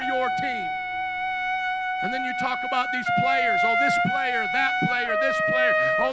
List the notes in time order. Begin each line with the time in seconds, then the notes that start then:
0.00 F#5
3.05 F5
4.05 F#5
5.08 D#5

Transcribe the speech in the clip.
your team. And then you talk about these players. Oh, this player, that player, this player. Oh,